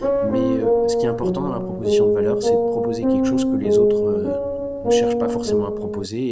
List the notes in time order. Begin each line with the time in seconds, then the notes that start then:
0.01 C#4
0.30 C4
0.61 A#3
1.22 F#3
1.82 G#3
2.42 A#3
3.01 C4
3.63 G#3
4.24 C#4
4.85 A#3
5.45 G#3